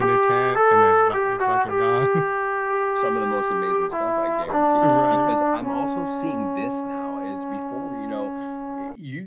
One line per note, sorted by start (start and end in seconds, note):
0.00 0.55 G4
0.55 1.11 A4
1.13 1.39 G4
1.39 1.67 F#4
1.68 3.91 G4
3.91 4.47 E4
4.51 5.60 D4
5.60 8.95 C#4